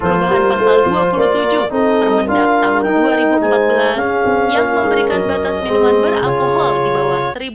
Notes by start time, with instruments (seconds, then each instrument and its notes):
0.00 tuba F3, trombone F4, horn A4, clarinet C5
0.29 tuba G3, horn A#4
0.55 tuba A3, horn C5
0.85 tuba F3
1.15 tuba A#3, clarinet D5
1.41 horn A#4
1.69 tuba C4, trombone D#4, horn A4, clarinet D#5
2.25 tuba D4, trombone F4, horn A#4, clarinet F5
2.82 trombone D#4, tuba D#4, clarinet G5
3.40 tuba G#3, horn C5, clarinet G#5
3.95 tuba C#4, trombone C#4, horn G#4, clarinet F5
4.25 tuba C4
4.52 tuba A#3, horn A#4
4.82 tuba G#3
5.08 tuba F#3, clarinet D#5
5.65 tuba G#3, trombone C4, horn G#4
6.22 tuba C#3, trombone F4, clarinet C#5